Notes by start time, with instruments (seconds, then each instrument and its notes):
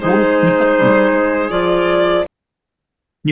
0.00 bassoon G#3, clarinet D#4, trumpet G#4, violin C5
0.77 bassoon G3
1.11 bassoon G#3
1.49 bassoon F3, clarinet F4, violin D5